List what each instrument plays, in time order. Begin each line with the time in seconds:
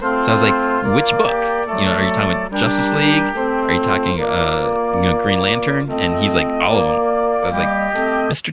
0.00 bassoon A3, clarinet C4, oboe F4, flute C5
0.83 bassoon A#3, clarinet A#3, flute D5
1.26 oboe G4
1.65 bassoon F#3, clarinet A3, oboe A4
2.49 bassoon G3, clarinet D4, oboe G4, flute A#4
3.32 bassoon A3, clarinet C4, flute C5
3.77 oboe F4
4.15 bassoon A#3, clarinet A#3, flute D5
5.86 bassoon A3, clarinet C4, flute D#5
6.68 clarinet A#3, bassoon A#3, flute D5
7.49 bassoon G3, oboe G4, flute D#5
7.92 bassoon A3, clarinet C4